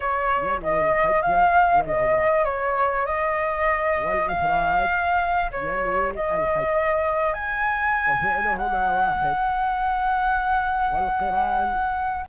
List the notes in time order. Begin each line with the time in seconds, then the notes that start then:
0.00 C#5
0.63 D#5
1.22 F5
1.85 D#5
2.44 C#5
3.06 D#5
4.28 F5
5.51 C#5
6.15 D#5
7.33 G#5
8.57 F#5